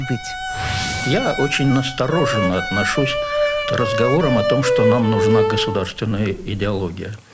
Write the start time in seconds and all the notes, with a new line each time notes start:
0.00 F#5
2.10 C#5
2.53 F#5
2.94 D5
3.77 C#5
4.20 D5
4.62 B4
5.02 A4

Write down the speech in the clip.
быть? Я очень настороженно отношусь к разговорам о том, что нам нужна государственная идеология.